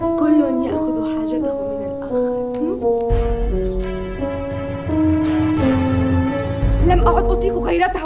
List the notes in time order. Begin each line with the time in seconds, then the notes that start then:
0.00 E4
0.71 D#4
1.40 C#4
2.10 B3
2.81 A#3
3.49 F#3
4.18 C#4
4.88 D#4
5.60 C4
6.28 C#4
7.00 A#3